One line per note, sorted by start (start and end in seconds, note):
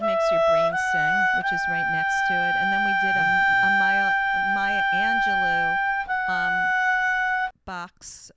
0.00 0.71 E5
0.71 1.42 F#5
1.42 6.06 G5
6.06 7.49 F#5